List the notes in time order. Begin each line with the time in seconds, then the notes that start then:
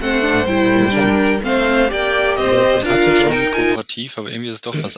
0.00 A3 C4 C5 F#5
0.22 D4
0.45 G3 E4 G5
0.91 D4 A#4
1.43 A3 C4 C5 F5
1.87 A#3 G4 D5 G5
2.35 C4 C5 D#5
2.81 D4 F4 A#4 F5
3.30 D#4 G5
3.53 F4 G#5